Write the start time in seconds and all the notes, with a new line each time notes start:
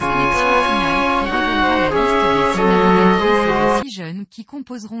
0.00 C#3 F4 C#5 G#5
0.32 B3
0.66 C#4
1.24 D#4 F#5
1.32 F#4
1.61 C5
1.90 C#4 G#4 C#5 E5
2.54 F#3 A4 D#5
3.18 G#3 G#4 C5
3.48 F#4